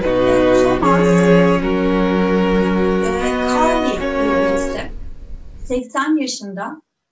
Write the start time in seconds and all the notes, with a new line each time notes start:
0.00 B2 D#4 F#4 B4
0.80 F3 C#4 G#4 C#5
1.61 F#3 F#4 A#4
3.17 B3 D#5
3.98 A#3 C#4 C#5